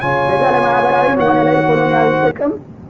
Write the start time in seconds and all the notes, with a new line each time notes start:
0.00 C#3 F4 C#5 G#5
1.16 D#3 F#4 F#5
1.72 C5